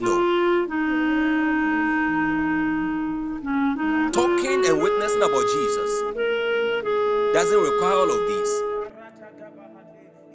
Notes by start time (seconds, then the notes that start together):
0.00 F4
0.67 D#4
3.41 C#4
3.75 D#4
4.12 F4
4.44 F#4
4.77 G#4
6.15 A#4
6.82 G#4